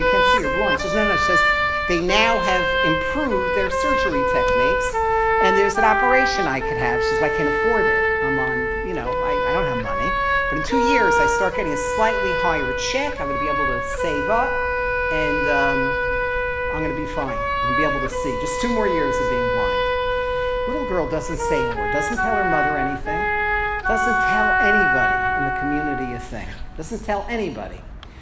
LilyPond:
\new Staff \with { instrumentName = "oboe" } { \time 4/4 \tempo 4 = 73 b'8 c''8 d''4. c''4. | b'8 c''8 b'4 a'4 g'4 | a'2. b'4 | cis''4 ais'4 b'2 |
cis''4 b'2.~ | b'4 cis''4 b'2~ | b'2 ais'8 gis'8 fis'4 | gis'4 fis'2. | }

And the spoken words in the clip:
You can't see, you're blind. She says, No, no. She says, They now have improved their surgery techniques, and there's an operation I could have. She says, well, I can't afford it. I'm on, you know, I, I don't have money. But in two years, I start getting a slightly higher check. I'm going to be able to save up, and um, I'm going to be fine. I'm going to be able to see. Just two more years of being blind. Little girl doesn't say a word, doesn't tell her mother anything, doesn't tell anybody in the community a thing, doesn't tell anybody.